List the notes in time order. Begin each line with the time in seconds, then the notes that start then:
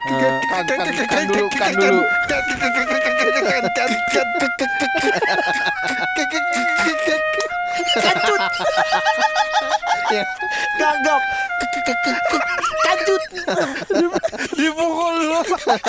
0.00 A#5
0.56 G#5
1.72 F5
2.27 F#5
2.59 F5
2.85 D#5
3.44 F5
4.61 G5
5.20 G#5
5.75 F#5
6.34 F5
6.90 D#5
7.48 F5
8.63 D#5
9.81 F5
10.08 F#5
10.37 G#5
10.92 G5
11.49 F5
12.70 D#5